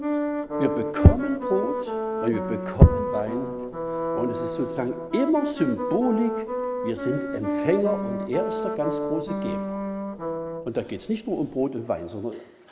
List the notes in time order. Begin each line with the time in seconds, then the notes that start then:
0.00 D4
0.48 D3
0.93 D4
1.17 C#4
1.39 B3
1.84 A3
2.31 F#3
2.77 B3
3.23 B2
3.71 E3
5.09 E4
5.32 D4
5.54 C#4
5.76 B3
5.99 A3
6.45 B3
6.95 C#4
7.40 D4
7.83 G3
8.31 A3
8.79 D3
9.25 G3
10.18 E3